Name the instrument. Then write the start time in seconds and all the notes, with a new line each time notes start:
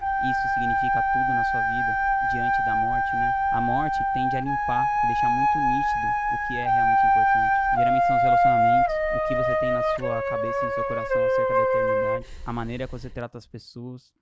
flute
0.00 G5
4.43 G#5
6.65 G5
7.76 F5
8.87 D#5
10.00 C#5
11.09 C5